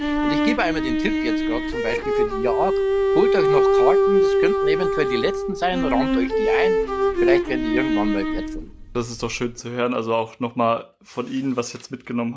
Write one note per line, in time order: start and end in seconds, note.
0.00 0.57 D4
0.59 1.72 D#4
1.72 2.01 A#4
2.01 2.30 G#4
2.30 5.71 G4
5.71 6.28 C4
6.29 6.86 A4
6.86 7.15 G4
7.15 7.43 F4
7.45 8.59 D#4